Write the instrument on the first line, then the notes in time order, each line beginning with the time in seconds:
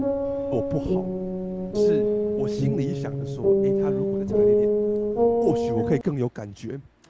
tuba
0.00 C#4
0.87 F#3
1.73 G#3
2.58 C#3
3.42 G3
4.31 G#3
5.15 A#3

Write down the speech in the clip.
我不好，是我心里想着说，哎、欸，他如果再长一点点，或许我可以更有感觉。